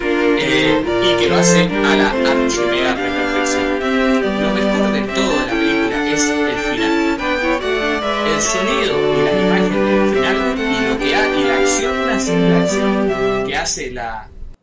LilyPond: <<
  \new Staff \with { instrumentName = "violin" } { \time 4/4 \tempo 4 = 142 ais'4. c''8 d''4 c''4 | ais'4 c''4 d''8 dis''8 f''4~ | f''4 e''4 d''2 | e''8 a''8 g''4 fis''4. g''8 |
a''4 g''4 fis''4 e''4~ | e''4 d''2 b'4 | e''4 fis''4 g''4 f''4 | e''4 d''2 e''4 | }
  \new Staff \with { instrumentName = "violin" } { \time 4/4 f'4 g'8 a'8 ais'4 a'4 | g'4 f'2 g'4~ | g'1~ | g'4 a'2.~ |
a'4 b'8 cis''8 d''2 | cis''4 a'2 g'4~ | g'4 a'4 g'2~ | g'4 a'4 g'2 | }
  \new Staff \with { instrumentName = "viola" } { \time 4/4 d'4 dis'4 f'4. dis'8 | d'4 c'4 ais8 c'8 d'4~ | d'4 c'4 b2 | c'8 d'8 e'4 d'2 |
e'4 d'8 e'8 fis'8 d'8 b'4 | a'8 g'8 fis'4 d'2 | c'2 d'2 | c'2 b4 g4 | }
  \new Staff \with { instrumentName = "cello" } { \time 4/4 ais4 dis4 ais,4 f4 | g4 a4 ais4 b4~ | b4 c'4 g2 | c'4 cis'4 d'2 |
cis'4 b4 a4 gis4 | a4 d4 fis4 g4 | c'8 b8 a4 b2 | c'4 f4 g4 c4 | }
>>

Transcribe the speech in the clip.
Eh, y que lo hace a la archimega reperfección. Lo mejor del todo de la película es el final. El sonido y las imágenes del final y lo que ha, y la acción, una simple acción que hace la,